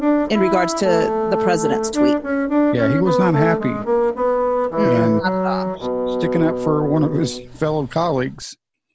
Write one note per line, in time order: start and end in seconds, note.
0.00 0.27 D4
0.33 0.83 E4
0.83 1.92 A3
1.93 2.20 D4
2.23 2.48 C#4
2.48 2.76 D4
2.76 3.03 C#4
3.03 3.31 B3
3.32 3.59 A3
3.59 3.85 G#3
3.85 4.12 A#3
4.15 4.70 B3
4.70 5.22 E3
5.22 5.77 F#3
5.78 7.42 B2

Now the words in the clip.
in regards to the president's tweet. Yeah, he was not happy, Mm-mm, and not sticking up for one of his fellow colleagues